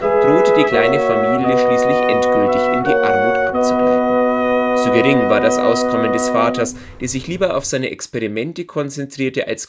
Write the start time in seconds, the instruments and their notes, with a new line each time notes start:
0.00 tuba G#3, trombone G#4, horn B4, trumpet E5
0.70 tuba A#3, trombone F#4, horn C#5
1.41 tuba B3, horn B4, trumpet D#5
2.47 trumpet E5
2.83 tuba A#3, horn C#5, trumpet F#5
3.52 tuba B3, horn B4, trumpet D#5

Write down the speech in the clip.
drohte die kleine Familie schließlich endgültig in die Armut abzugleiten zu gering war das Auskommen des Vaters, der sich lieber auf seine Experimente konzentrierte, als